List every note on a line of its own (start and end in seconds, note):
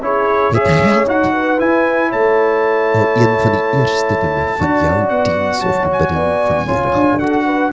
0.00 1.04 C#4
0.00 0.53 E4
0.00 0.53 G#4
0.00 0.53 C#5
0.53 1.05 G#4
0.53 1.32 C#5
0.53 1.06 E5
1.06 1.58 D#4
1.06 1.58 F#4
1.06 1.59 F#5
1.32 2.09 B4
1.58 4.58 E4
1.58 2.12 E4
1.58 2.11 G#5
2.09 4.60 A3
2.09 4.57 C#5
2.09 5.09 A5
4.59 4.86 D4
4.59 6.67 F#4
4.59 5.60 D5
4.86 5.10 C#4
5.09 5.60 B3
5.09 5.60 F#5
5.60 6.13 F#3
5.60 6.12 C#5
5.60 5.86 A5
5.92 7.19 G#5
6.13 6.66 B3
6.13 6.65 D5
6.65 6.93 C#4
6.65 7.19 F4
6.65 7.17 C#5
6.93 7.72 D4
7.18 7.72 F#4
7.18 7.45 A4
7.18 7.71 F#5
7.45 7.71 B4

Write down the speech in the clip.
Het geld al een van die eerste dinge van jou diens of aanbidding van die Here geword?